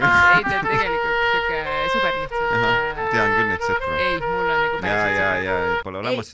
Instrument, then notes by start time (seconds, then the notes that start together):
oboe
0.00 F4
0.43 G4
0.63 A4
0.84 A#4
1.65 C5
2.31 A#4
2.96 A4
3.59 A#4
3.80 C5
4.20 A#4
4.82 G#4
5.46 A#4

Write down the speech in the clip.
ei ta tegelikult siuke sõber lihtsalt. Äh, tean küll neid sõpru. ei, mul on nagu päriselt ja, ja, ja pole olemas.